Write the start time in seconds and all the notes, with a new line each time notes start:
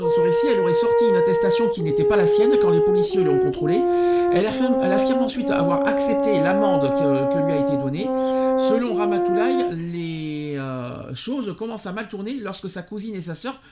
0.00 A#4
1.78 G#4
3.09 F#4
3.55 F4
4.46 C4
5.33 C#4
7.95 C4
8.86 F4